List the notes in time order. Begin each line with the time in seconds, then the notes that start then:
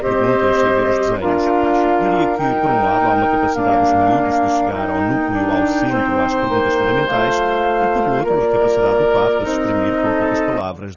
0.00 C4 G4 C5 D#5
1.20 D4 F4 A#4 F5
2.36 D#4 G5
3.53 A#3 D4 F5
4.72 D#4 G5
5.32 D4
5.88 C4 C5
6.49 A#3
7.06 A3 F4 F5
8.23 A#3 A#4 D5
9.41 C4 D#4 D#5
10.02 A4